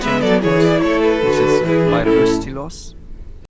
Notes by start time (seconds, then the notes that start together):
0.00 G#3 B3 B4 E5
0.20 F#3 A4 D5
0.41 E3 E4 G#4 C#5
0.63 D5
0.81 A3 A4 C#5
1.02 B4
1.22 D3 F#4
1.61 E3 E4 G#4
1.85 D4
2.02 A2 C#4 E4 A4